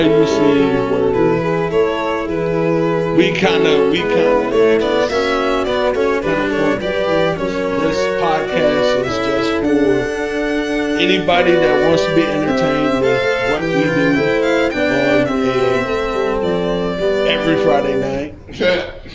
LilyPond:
<<
  \new Staff \with { instrumentName = "violin" } { \time 4/4 \tempo 4 = 106 a'2 b'4 cis''4 | b'2 a'4 b'4 | cis''8 d''8 e''4 d''8 cis''8 b'8 cis''8 | d''4 cis''2 d''4 |
e''4 fis''2. | d''2 e''4 f''4 | g''4. f''8 g''4 e''4~ | e''4 d''2. | }
  \new Staff \with { instrumentName = "horn" } { \time 4/4 e'4 fis'8 a'4 gis'8 a'4 | gis'2 fis'4 e'4~ | e'4 fis'2 g'8 a'8 | b'4 ais'2 b'4 |
a'1 | b'2 c''2 | b'4 c''4 d''4 g'4 | a'2 g'2 | }
  \new Staff \with { instrumentName = "cello" } { \time 4/4 cis'2 e'2~ | e'2 cis'4 b4 | a8 b8 cis'4 b8 cis'8 d'4 | g'4 cis'4 fis'2 |
e'4 d'2. | fis'4 g'2 a'4 | g'8 f'8 e'4 d'4 c'4~ | c'2 b2 | }
  \new Staff \with { instrumentName = "tuba" } { \time 4/4 a8 gis8 fis4 e4 a4 | e2 fis4 gis4 | a4 ais4 b8 a8 g4 | fis8 e8 fis2 b4 |
cis'4 d'2. | b4 g4 c'4 a4 | e4 a4 b4 c'8 b8 | a8 g8 f4 g2 | }
>>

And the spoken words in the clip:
you see where we kind of we kind of just kind of formulated this. This podcast is just for anybody that wants to be entertained with what we do on a every Friday night.